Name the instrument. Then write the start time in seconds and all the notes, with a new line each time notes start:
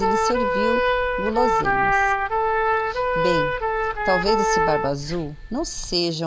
oboe
0.00 A4
0.33 B4
1.33 A4
1.64 G4
2.29 A4
2.94 B4
3.60 A4
3.96 G#4
4.25 A4